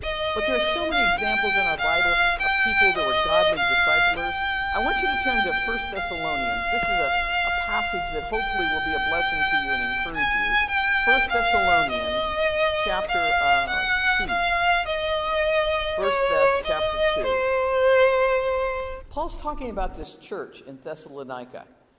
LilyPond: \new Staff \with { instrumentName = "violin" } { \time 4/4 \tempo 4 = 101 dis''4. f''8 g''4 f''4 | g''4 dis''4 f''4 g''4~ | g''2 f''2~ | f''2 g''2~ |
g''4 gis''4 g''4 f''4 | dis''2 f''4 fis''4 | f''4 dis''2 cis''4 | dis''4 c''2. | }